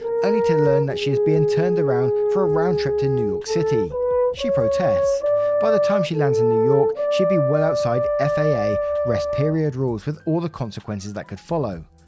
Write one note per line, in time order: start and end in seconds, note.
0.00 0.87 A#4
0.89 3.46 G#4
3.46 3.89 A4
3.90 4.34 B4
4.37 5.20 C#5
5.20 6.07 D5
6.12 6.95 A4
6.95 9.56 D5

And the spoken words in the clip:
only to learn that she is being turned around for a round trip to New York City. She protests. By the time she lands in New York, she'd be well outside FAA rest period rules with all the consequences that could follow.